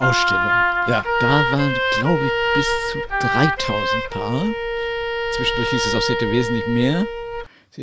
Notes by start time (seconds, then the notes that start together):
0.00 F4
1.05 A#4
1.58 C5
2.04 A#4
3.10 G4
3.57 C5
4.10 A#4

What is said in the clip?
Ausstellung. Ja. Da waren, glaube ich, bis zu 3000 Paare. Zwischendurch hieß es auch, sie hätte wesentlich mehr. Sie